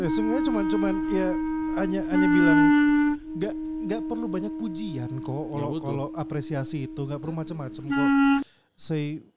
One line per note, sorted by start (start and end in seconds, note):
0.00 2.11 D#4
2.11 3.16 D4
3.16 7.87 D#4
7.87 8.40 C#4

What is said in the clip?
ya, seenggaknya cuman cuman ya hanya hanya bilang nggak nggak perlu banyak pujian kok kalau betul. kalau apresiasi itu nggak perlu macam-macam kok. Say